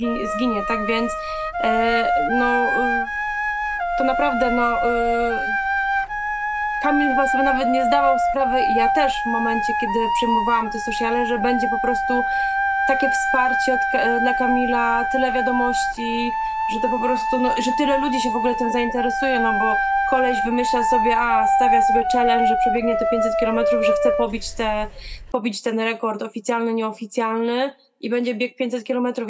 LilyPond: \new Staff \with { instrumentName = "flute" } { \time 4/4 \tempo 4 = 79 dis''2 f''4 g''4 | gis''4 f''2 g''4 | gis''4 g''4 f''4 g''4 | gis''4 ais''4 gis''4 g''4~ |
g''1~ | g''4 a''2.~ | a''4 g''2 a''4 | g''4 fis''4 e''4 d''4 | }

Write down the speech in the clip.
zginie, tak więc e, no to naprawdę no Kamil chyba sobie nawet nie zdawał sprawy i ja też w momencie, kiedy przyjmowałam te sociale, że będzie po prostu takie wsparcie od, dla Kamila, tyle wiadomości, że to po prostu, no, że tyle ludzi się w ogóle tym zainteresuje, no bo koleś wymyśla sobie, a stawia sobie challenge, że przebiegnie te 500 kilometrów, że chce pobić, te, pobić ten rekord oficjalny, nieoficjalny i będzie bieg 500 kilometrów.